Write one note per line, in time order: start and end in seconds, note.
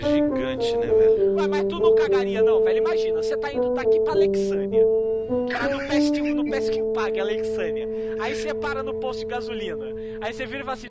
0.02 0.30 D4
0.30 0.57 C4
0.57 0.87 A#3
0.88 1.17 A3
1.17 1.75 G3
1.78 2.06 A3
2.06 2.35 G3
2.35 3.52 A3
3.54 3.82 B3
3.82 4.12 A3
4.13 4.71 G3
4.71 5.28 A3
5.28 5.58 B3
5.61 5.89 C#4
5.89 6.47 D4
6.47 10.88 A3